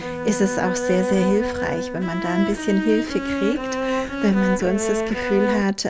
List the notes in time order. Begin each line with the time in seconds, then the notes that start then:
0.00 B3
2.02 E4
2.55 D#4
3.08 C#4
3.56 C4
4.08 C#4
4.33 B3
4.61 A3
5.13 B3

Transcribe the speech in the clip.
ist es auch sehr, sehr hilfreich, wenn man da ein bisschen Hilfe kriegt, wenn man sonst das Gefühl hat,